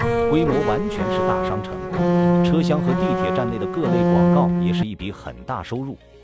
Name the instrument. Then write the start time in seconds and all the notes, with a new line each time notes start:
double bass
0.00 A#3
0.51 G#3
0.98 F#3
1.96 F3
2.90 F#3
3.87 F3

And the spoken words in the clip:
规模完全是大商城。车厢和地铁站内的各类广告也是一笔很大收入。